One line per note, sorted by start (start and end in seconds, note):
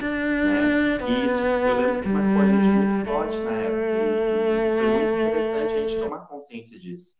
0.00 1.00 D4
1.00 2.02 B3
2.04 3.05 G3
3.05 6.09 A3